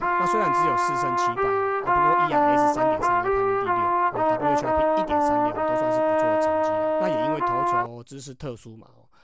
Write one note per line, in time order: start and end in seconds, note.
0.00 1.36 F4
1.36 1.82 G4
1.86 2.30 F4
2.30 2.76 D4
2.76 2.99 D#4
3.01 3.24 F4
3.24 3.66 G4
3.66 4.12 F4
4.16 4.40 D#4
4.40 4.63 D4
4.63 5.08 D#4
5.08 5.54 D4
5.55 7.39 D#4
7.39 7.85 F4